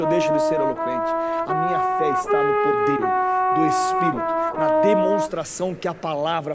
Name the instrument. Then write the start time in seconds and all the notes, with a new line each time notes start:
trombone
0.00 D#4
0.75 E4
1.48 F#4
2.26 G#4
3.01 F#4
4.16 E4
4.54 D#4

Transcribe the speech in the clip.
ou deixo de ser eloquente. A minha fé está no poder do Espírito, na demonstração que a palavra